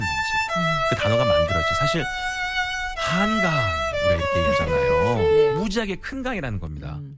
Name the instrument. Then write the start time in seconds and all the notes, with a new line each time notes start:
violin
0.00 A5
0.49 E5
0.99 D5
1.48 E5
1.98 F#5
2.95 E5
3.92 D5
4.18 C#5
4.66 B4
5.17 A4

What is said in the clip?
있는지 음. 그 단어가 만들어진 사실 한강 우리가 이렇게 얘기하잖아요. 네. 음. 무지하게 큰 강이라는 겁니다.